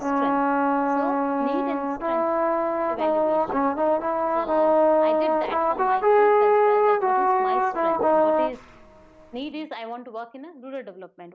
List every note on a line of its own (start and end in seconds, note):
0.00 2.00 C#4
2.00 2.98 E4
2.98 3.48 D#4
3.52 3.76 C#4
3.76 4.00 D#4
4.00 4.47 E4
4.47 5.47 D#4
5.51 5.76 E4
5.78 6.01 F#4
6.01 7.01 G#4
7.01 7.74 F#4
7.74 7.99 E4
8.01 8.51 D#4